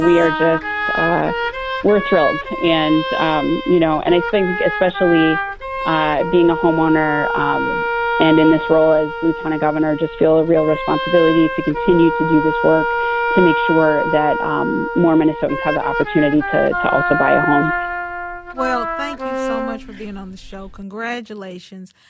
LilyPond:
\new Staff \with { instrumentName = "oboe" } { \time 4/4 \tempo 4 = 97 dis'4 gis'4 ais'8 c''8 cis''4 | c''2~ c''8 ais'8 gis'4 | g'4 c''4 ais'2~ | ais'1~ |
ais'4 c''2 ais'4~ | ais'1~ | ais'4 c''8 ais'8 gis'8 g'8 f'4~ | f'2 e'4 c'4 | }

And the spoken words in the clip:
we are just uh, we're thrilled. And um, you know, and I think especially uh, being a homeowner. Um, and in this role as lieutenant governor, just feel a real responsibility to continue to do this work to make sure that um, more Minnesotans have the opportunity to to also buy a home. Well, thank you so much for being on the show. Congratulations.